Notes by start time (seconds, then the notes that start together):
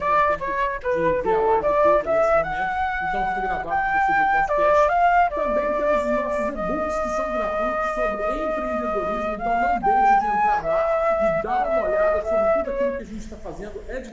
0.00 D5
0.39 C#5
0.82 B4
1.24 A4
1.62 D5
2.05 E5
2.43 F#5
3.69 G5
4.48 D5
4.88 F5
5.30 D5
6.54 D#5
9.38 F5
9.82 G5
10.20 G#5
10.62 E5
11.45 F#5
11.64 E5
11.81 D#5
12.23 E5
12.64 C#5